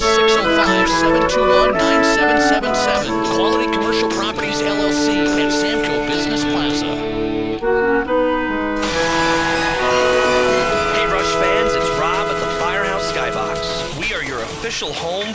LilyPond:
<<
  \new Staff \with { instrumentName = "flute" } { \time 4/4 \tempo 4 = 138 e''2 b'8 cis''8 d''4 | e''4 fis''4 e''8 d''8 cis''4~ | cis''2 fis''2~ | fis''1~ |
fis''1~ | fis''8 gis''2 dis''4. | e''1~ | e''1 | }
  \new Staff \with { instrumentName = "oboe" } { \time 4/4 cis''4 b'8 a'8 gis'8 a'8 b'4 | a'2 b'4 a'4~ | a'1~ | a'1~ |
a'4. fis'4 b'4.~ | b'1~ | b'1~ | b'1 | }
  \new Staff \with { instrumentName = "clarinet" } { \time 4/4 a'4 e'2 fis'4 | e'4 d'8 cis'8 b4 e'4~ | e'2 d'2~ | d'1~ |
d'4. fis'8 cis'8 dis'4.~ | dis'8 e'2 fis'4.~ | fis'8 gis'2.~ gis'8~ | gis'1 | }
  \new Staff \with { instrumentName = "bassoon" } { \time 4/4 a4 gis8 fis8 e4 b4 | cis'4 d'4 gis4 a4~ | a2 d2~ | d1~ |
d4. ais4 b4 gis8~ | gis8 e2 b4 b,8~ | b,8 e2.~ e8~ | e1 | }
>>